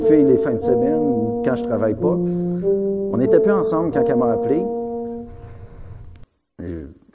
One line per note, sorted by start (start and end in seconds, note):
0.00 0.61 A3
0.61 1.92 A#3
2.00 2.61 F3
2.61 3.24 G3
3.24 3.89 A3
3.92 5.23 A#3